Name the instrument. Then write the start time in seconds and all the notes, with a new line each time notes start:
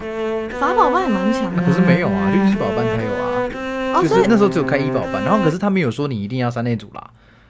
cello
0.00 A3
0.51 B3
0.99 C4
1.54 F3
2.01 G3
2.53 A3
3.00 B3
3.53 C4
4.04 C3
5.03 C4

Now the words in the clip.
法宝班也蛮强的、啊可是没有啊，就医保班才有啊。哦，就是那时候只有开医保班，然后可是他没有说你一定要三类组啦，